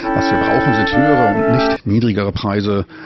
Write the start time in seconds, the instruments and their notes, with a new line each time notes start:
0.00 bassoon C#4, clarinet E4, oboe A4, flute G5
0.91 bassoon D4, clarinet D4, flute F5
1.32 bassoon A3, clarinet C#4, flute E5
1.56 oboe G4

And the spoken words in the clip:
Was wir brauchen, sind höhere und nicht niedrigere Preise.